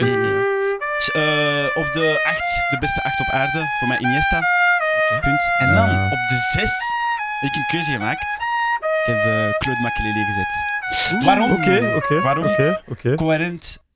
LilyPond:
\new Staff \with { instrumentName = "trumpet" } { \time 4/4 \tempo 4 = 150 g'2 d''2~ | d''4 dis''4 f''4 g''4~ | g''4 gis''4 g''4 f''4 | dis''4 f''4. fis''4.~ |
fis''4 ais''4 gis''2 | fis''8 gis''8 ais''4 dis''2 | gis''2. fis''4 | gis''8 fis''8 f''8 dis''8 cis''4 dis''4 | }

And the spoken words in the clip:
school 10, ja. Eh, op de 8, de beste 8 op aarde, voor mij Iniesta. Oké. Punt. En Ja. dan op de 6 heb ik een keuze gemaakt. Ik heb eh, Claude Makelele gezet. Waarom? Oké, oké. Waarom? Oké, oké. Coherent.